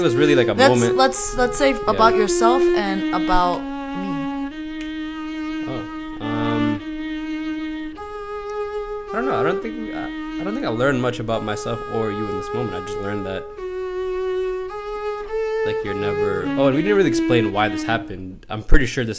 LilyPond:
\new Staff \with { instrumentName = "viola" } { \time 4/4 \tempo 4 = 106 f'4 fis'4 gis'4. fis'8 | f'4 dis'4 cis'2 | dis'2. d'4 | dis'2 gis'2 |
g'4 dis'2. | gis'1 | fis'2 gis'4 a'4 | gis'4 cis'8 dis'8 e'4 dis'4 | }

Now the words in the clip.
was really like a let's, moment. Let's let's say about yourself and about me. Oh, um, I don't know. I don't think we, I, I don't think I learned much about myself or you in this moment. I just learned that like you're never. Oh, and we didn't really explain why this happened. I'm pretty sure this